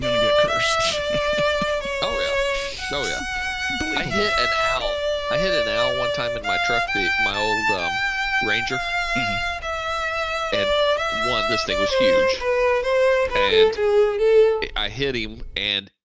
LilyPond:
\new Staff \with { instrumentName = "violin" } { \time 4/4 \tempo 4 = 131 d''4 e''4 d''2 | cis''2 fis''2~ | fis''4 e''4. d''4.~ | d''2 f''4 g''4 |
a''4 g''2 f''4~ | f''4 e''2 d''4 | e''4. d''8 c''4 b'4 | c''4 b'8 a'8 gis'4 a'4 | }